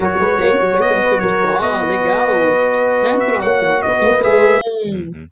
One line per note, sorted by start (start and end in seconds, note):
0.00 0.17 F#3
0.00 4.21 F#4
0.00 0.19 A#4
0.00 0.80 C#5
0.19 0.39 G#3
0.19 0.39 B4
0.39 0.60 A#3
0.39 1.00 C#5
0.60 0.80 F#3
0.80 1.20 B3
0.80 1.19 D#5
1.03 1.21 B4
1.19 1.61 F#3
1.19 1.61 A#4
1.19 1.59 C#5
1.61 3.42 B3
1.61 3.43 B4
1.61 3.19 D#5
3.19 3.40 E5
3.42 3.83 A#3
3.42 3.83 C#5
3.42 3.82 F#5
3.82 4.03 B3
3.82 4.61 B4
3.82 4.22 D#5
4.03 4.23 A#3
4.22 4.61 G#3
4.22 4.61 G#4
4.22 4.61 E5